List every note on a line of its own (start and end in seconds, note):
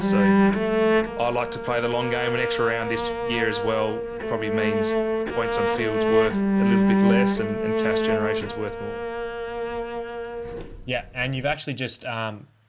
0.00 0.53 G3
0.54 1.04 A3
1.04 4.20 A#3
4.21 5.26 A3
5.29 5.78 A#3
5.78 6.30 A3
6.31 7.36 G3
7.36 8.41 A3
8.44 10.55 A#3